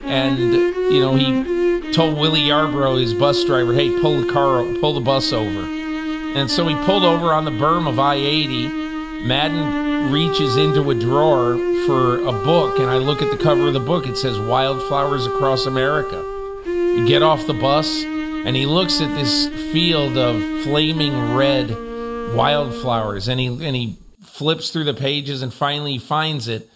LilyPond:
\new Staff \with { instrumentName = "viola" } { \time 4/4 \tempo 4 = 83 cis'8 f'8 fis'8 c'8 f'8 dis'8 d'4 | f'2. dis'4~ | dis'4 d'4 dis'2~ | dis'4 d'4 g'4 f'4~ |
f'4 g'4 gis'8 f'8 g'4~ | g'2. f'4 | dis'2 d'4 dis'4~ | dis'4 d'4 ais2 | }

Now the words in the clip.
And, you know, he told Willie Yarbrough, his bus driver, hey, pull the car, pull the bus over. And so he pulled over on the berm of I 80. Madden reaches into a drawer for a book, and I look at the cover of the book. It says Wildflowers Across America. We get off the bus, and he looks at this field of flaming red wildflowers and he and he flips through the pages and finally finds it